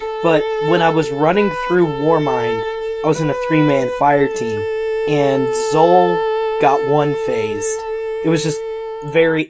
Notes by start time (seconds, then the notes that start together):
0.00 A4
1.32 B4
1.81 A4
3.13 B4
4.03 A4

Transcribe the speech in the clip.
but when I was running through Warmind, I was in a three man fire team, and Xol got one phased. It was just very